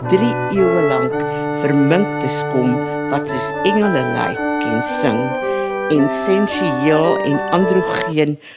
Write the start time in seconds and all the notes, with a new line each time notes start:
0.00 B2 D4 F#4 B4
0.54 A3 C#4 A4 E5
1.10 D3 D4 F#5
2.72 D4
3.26 C#4 E4 A5
3.53 D4
3.80 E4 G5
4.34 D4 F#5
4.86 B3 B4 G5
5.28 C5
5.41 G3 G4
5.69 B4
5.93 C4 E5 A5
6.48 D4 F#4 D5
7.02 G3 G4 A#5
7.29 F#4 A5
7.59 A3 E4
7.85 C#5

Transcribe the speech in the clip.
3 eeue lank verminktes kom wat soos engele lyk en sing en sensueel en androgeen